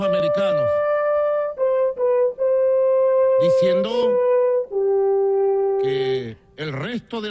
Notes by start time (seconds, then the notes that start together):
0.00 D5
1.57 C5
1.96 B4
2.38 C5
3.90 B4
4.70 G4